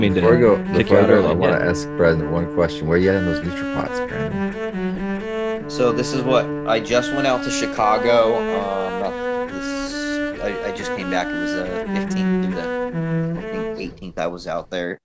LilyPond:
\new Staff \with { instrumentName = "cello" } { \time 4/4 \tempo 4 = 139 d8 e8 fis8 g8 a4 d4~ | d2. d'4 | cis'4 b8 a8 g8 a8 fis8 g8 | a4 d2. |
d'4 cis'4 b4 a4 | ais4 b4 cis'4 d'4 | ais4 b8 cis'8 d'4 a8 g8 | fis4 b4 e4 a4 | }